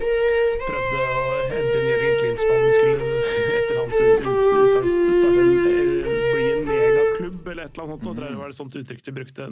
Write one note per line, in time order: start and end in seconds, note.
0.00 0.60 A#4
0.60 1.50 C5
1.50 2.37 A#4
2.37 2.97 A4
2.99 3.90 A#4
3.91 4.21 A4
4.24 4.82 G4
4.82 6.03 F4
6.04 6.65 A#4
6.66 7.26 A4